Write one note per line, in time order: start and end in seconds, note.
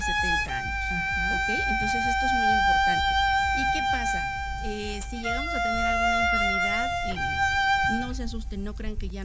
0.00 0.48 G#5
0.48 5.23 G5
5.23 7.13 F5
7.15 8.10 G5